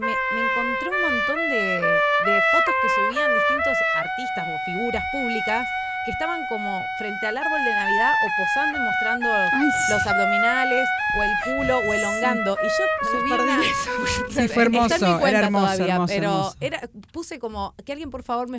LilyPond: \new Staff \with { instrumentName = "trumpet" } { \time 4/4 \tempo 4 = 134 c''2 d''4 e''4 | d''4 e''4 c''4 d''4 | e''4 fis''2.~ | fis''1~ |
fis''8 gis''4 a''4 gis''4 fis''8~ | fis''8 gis''4 fis''4 f''4 fis''8~ | fis''8 gis''4 e''2~ e''8 | dis''4 cis''2 b'4 | }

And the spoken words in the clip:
me, me encontré un montón de, de, fotos que subían distintos artistas o figuras públicas que estaban como frente al árbol de Navidad o posando y mostrando los abdominales o el culo o elongando. Y yo subí una... Sí, fue hermoso, era hermoso, todavía, pero Era, puse como que alguien por favor me